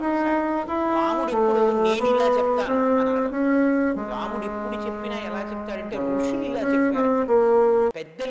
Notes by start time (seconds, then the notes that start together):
0.00 D#4
0.67 E4
1.31 A3
1.98 B3
2.66 C4
3.30 C#4
3.95 G#3
5.92 C#3
6.60 C#4
6.93 C4
7.26 A#3